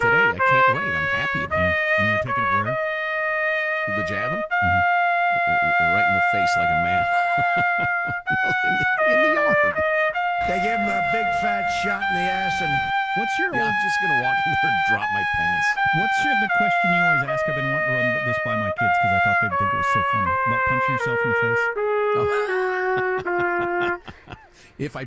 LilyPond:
\new Staff \with { instrumentName = "trumpet" } { \time 4/4 \tempo 4 = 80 ais'8 c''8 cis''4 dis''4 cis''8 dis''8~ | dis''2 f''2~ | f''2. fis''4 | dis''8 d''8 dis''8 f''2~ f''8 |
g''2 gis''4 g''4 | gis''4 g''4 f''4 dis''4~ | dis''4 f''4 cis''4 c''4 | ais'4 gis'4 fis'4 f'4 | }